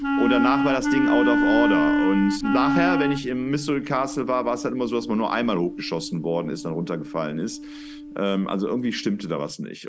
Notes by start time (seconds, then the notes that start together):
0.00 C#4
0.81 D4
2.40 C#4
3.18 D4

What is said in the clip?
Und danach war das Ding out of order. Und nachher, wenn ich im Mystery Castle war, war es halt immer so, dass man nur einmal hochgeschossen worden ist, dann runtergefallen ist. Ähm, also irgendwie stimmte da was nicht.